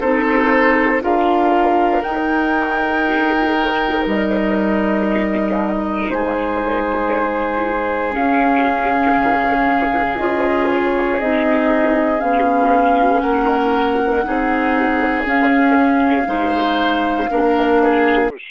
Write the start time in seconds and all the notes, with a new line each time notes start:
0.00 C4 D#4 A4 C5
1.00 D4 F4 A#4 F5
2.02 D#4 G5
4.06 G3 D#5
6.09 G#3 G#4 C5
8.11 C#4 F5
9.16 C#3
10.17 C#4 F4 D#5
10.71 C#5
11.19 C4 D#4 D#5
12.18 B3 C#4 F5
13.19 A#3 A#4 F#5
14.23 C4 D#4 G#4
15.25 C#4 F5
16.26 G#3 D#4 C5
17.29 A#3 D4 A#4
17.83 G#4